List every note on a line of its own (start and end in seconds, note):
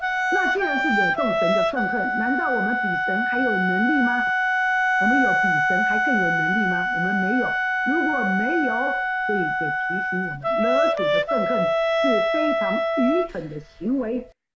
0.00 0.58 F#5
0.58 1.15 G5
1.15 1.73 E5
1.73 10.39 F#5
10.42 10.95 E5
10.95 11.24 D5
11.27 13.28 E5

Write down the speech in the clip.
那既然是惹动神的愤恨，难道我们比神还有能力吗？我们有比神还更有能力吗？我们没有。如果没有，所以就提醒我们：惹主的愤恨。是非常愚蠢的行为，